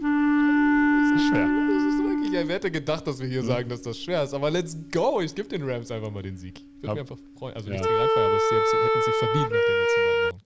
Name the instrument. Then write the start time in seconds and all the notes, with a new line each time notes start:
clarinet
0.00 D4
2.54 C#4
7.80 A4
9.50 A#4